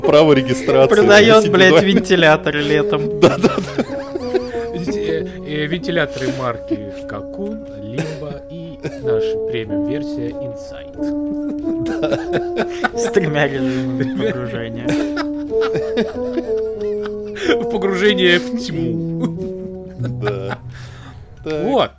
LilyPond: \new Staff \with { instrumentName = "tuba" } { \time 4/4 \tempo 4 = 93 cis'8 c'8 ais4 gis4 fis4 | gis4 cis4 cis'8 b8 ais8 gis8 | fis4 cis'2.~ | cis'2 a4 d'4 |
cis'4 d'4 e'4 f'4 | ais4 c'4 cis'4 d'4 | a4 b8 a8 gis4 ais4 | b4 e4 fis4 b,4 | }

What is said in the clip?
права регистрации. Продает, блядь, вентиляторы летом. Да-да-да. Э, э, Вентиляторы марки Какун, Лимба и наша премиум-версия Insight. С тремя режимами погружения. Погружение в тьму. Да. Так. Вот,